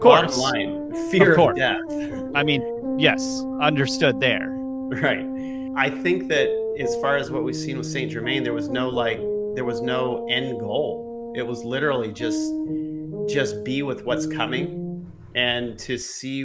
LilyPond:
\new Staff \with { instrumentName = "tuba" } { \time 4/4 \tempo 4 = 128 ais8 c'8 d'4 e'4 f'8 e'8 | d'8 c'8 ais4 c'2~ | c'1~ | c'4. a4 ais4 dis8~ |
dis4. dis'8 d'8 c'8 ais8 gis8~ | gis8 ais2.~ ais8~ | ais2 dis'4 dis4 | gis2 dis4 f4 | }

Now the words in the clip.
course. Bottom line, fear of, of death. I mean, yes, understood there. Right. I think that as far as what we've seen with Saint Germain, there was no like there was no end goal. It was literally just just be with what's coming and to see